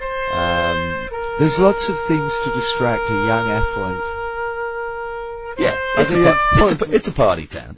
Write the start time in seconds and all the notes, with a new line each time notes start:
0.00 C5
1.11 A#4
5.56 C5
6.13 D5